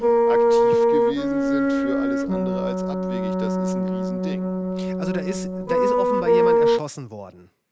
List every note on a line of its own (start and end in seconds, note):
0.00 1.13 A#3
1.14 2.27 C#4
2.27 5.66 F#3
5.66 6.23 B3
6.24 6.79 A#3